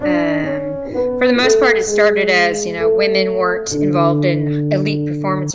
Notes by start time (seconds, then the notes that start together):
0.00 D4
0.44 C#4
0.94 B3
1.42 A3
1.86 G#3
2.78 A3
3.71 D3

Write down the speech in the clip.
Um, for the most part, it started as you know women weren't involved in elite performance